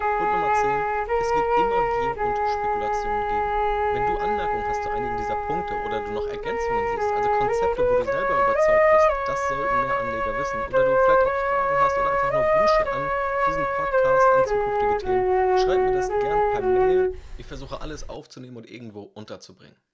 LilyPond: \new Staff \with { instrumentName = "flute" } { \time 4/4 \tempo 4 = 112 gis'2 ais'2 | gis'1~ | gis'1 | ais'4 gis'4 ais'8 b'8 cis''4 |
dis''4 cis''2. | c''4 cis''2 dis''4 | cis''2 c''4 gis'4 | fis'2 gis'4 fis'4 | }